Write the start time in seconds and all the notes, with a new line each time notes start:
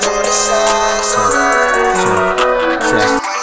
0.00 G#3 G#4 C5 D#5
1.27 C#4 C#5 E5
1.52 B3
1.69 A#3 F#4 F#5
1.92 F#3 A#4
2.13 E5
2.34 B3 B4 D#5
2.56 E4 C#5
2.77 A3 D#4 F#4 B4
3.01 C#4